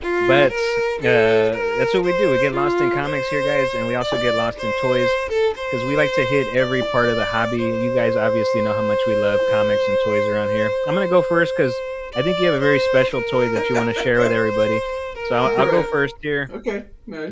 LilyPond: \new Staff \with { instrumentName = "violin" } { \time 4/4 \tempo 4 = 119 f'4 ais'4 a'4 ais'4 | c''4 f'4 c''2 | d''4 c''4. a'8 c''4~ | c''4 d''2 c''4~ |
c''1~ | c''1 | d''4 c''4 ais'2 | c''2 ais'2 | }